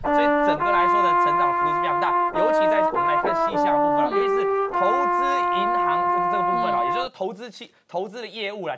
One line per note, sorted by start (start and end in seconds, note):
0.05 0.59 D4
0.59 2.34 F4
2.34 2.93 D#4
2.95 3.24 F4
3.25 3.52 E4
3.52 4.10 D4
4.10 4.69 G4
4.72 7.07 F4